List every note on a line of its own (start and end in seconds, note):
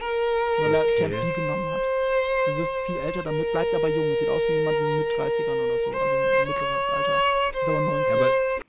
0.00 1.07 A#4
1.12 3.25 C5
3.25 5.93 A#4
5.93 6.45 C5
6.45 7.52 C#5
7.53 8.60 C5